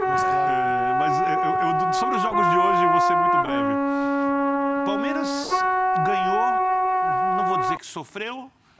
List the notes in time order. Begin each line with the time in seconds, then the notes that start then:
0.00 F#4
2.32 F4
3.46 C#4
5.50 F#4